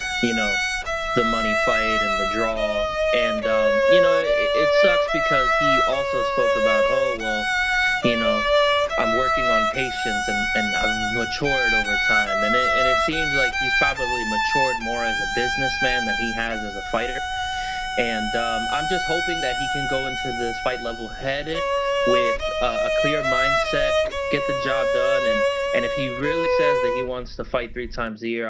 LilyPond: \new Staff \with { instrumentName = "violin" } { \time 4/4 \tempo 4 = 71 fis''4 e''2 dis''4 | cis''4 d''4 e''4 cis''4~ | cis''8 fis''4 d''4 e''4 fis''8~ | fis''4. g''8 fis''8 e''4 fis''8 |
g''8 a''4 g''2 fis''8~ | fis''1~ | fis''4. cis''4 dis''4 e''8 | dis''8 cis''2~ cis''8 b'4 | }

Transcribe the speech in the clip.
you know, the money fight and the draw. And um, you know, it, it sucks because he also spoke about, oh well, you know I'm working on patience and, and I've matured over time. And it, and it seems like he's probably matured more as a businessman than he has as a fighter. And um, I'm just hoping that he can go into this fight level headed with uh, a clear mindset get the job done. And and if he really says that he wants to fight three times a year,